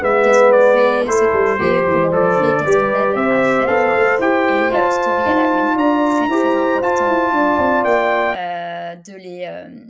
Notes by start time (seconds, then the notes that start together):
0.00 G#3 B3 B4 E5
0.51 D5
1.06 A3 E4 A4 C5
1.32 G3
1.58 F3 G4 C5
1.87 E3
2.11 F3 A4 D5
2.36 D3
2.64 G3 G4 B4
3.15 C4 C5 E5
3.66 B3 A4 F5
3.96 A3
4.18 E4 G4 G5
4.71 F4 A5
5.25 D#4
5.75 D4 D5 A#5
6.28 E4 G4 C5
6.81 F4 A5
7.07 E4
7.31 D4 D5
7.58 C4
7.84 A#3 G5